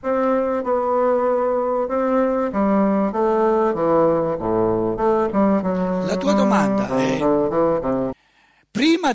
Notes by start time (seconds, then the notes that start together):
0.03 C4
0.63 B3
1.88 C4
2.52 G3
3.12 A3
3.73 E3
4.39 A2
4.96 A3
5.33 G3
5.62 F#3
6.24 G3
6.88 C3
7.18 D3
7.49 E3
7.81 C3